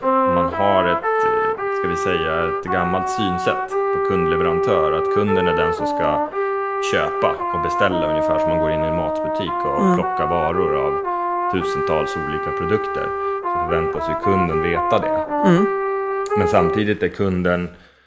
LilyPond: \new Staff \with { instrumentName = "trombone" } { \time 4/4 \tempo 4 = 114 c'4 e'4 a'4 g'4~ | g'4 fis'2 g'4~ | g'2 a'4 d'4 | g'2 f'4 dis'4~ |
dis'2 f'4 fis'4 | g'4 f'4 g'2~ | g'4. f'8 g'8 e'8 f'8 g'8 | f'8 dis'8 d'8 g'4. gis'8 g'8 | }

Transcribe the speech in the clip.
om man har ett, ska vi säga, ett gammalt synsätt på kundleverantör. Att kunden är den som ska köpa och beställa ungefär som man går in i en matbutik och mm. plockar varor av tusentals olika produkter. Så förväntas ju kunden veta det. Mm. Men samtidigt är kunden